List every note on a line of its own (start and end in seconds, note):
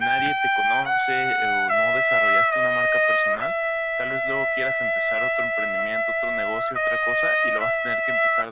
0.00 0.85 G5
0.85 1.69 F#5
1.69 2.51 E5
2.51 3.36 D#5
3.40 6.75 E5
6.75 7.59 D#5
7.59 8.44 E5